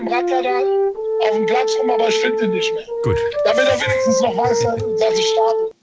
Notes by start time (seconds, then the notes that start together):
0.00 F4
0.45 G4
0.95 A4
2.87 A#4
3.33 D5
3.82 C5
4.27 A#4
4.77 A4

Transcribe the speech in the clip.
dem Radlader auf dem Platz rum, aber ich finde ihn nicht mehr. Gut, Damit er wenigstens noch weiß, dass ich starte.